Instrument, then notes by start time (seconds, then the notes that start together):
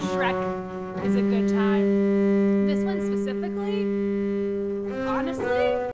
double bass
0.00 F#3
1.00 G3
4.90 C4
5.42 B3